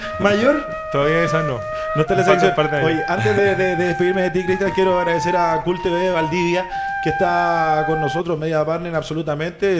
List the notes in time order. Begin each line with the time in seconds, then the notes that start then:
0.00 D#5
1.01 D5
1.54 D#5
2.06 F5
2.57 G5
4.35 G#5
4.63 A#5
5.11 A5
5.68 A#5
6.69 G5